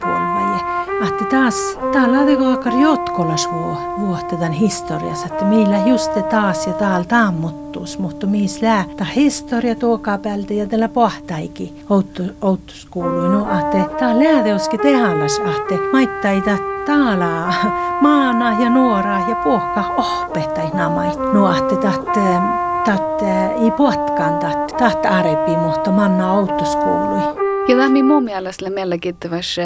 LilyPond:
\new Staff \with { instrumentName = "trombone" } { \time 4/4 \tempo 4 = 68 f'4 g'4 c'4 f'4~ | f'2 dis'2 | d'1~ | d'2~ d'8. c'8 d'8 dis'16~ |
dis'8. gis'4 g'2 f'16~ | f'2. dis'8 d'8 | c'4 f'4 dis'4 d'4 | dis'2 d'4 g'4 | }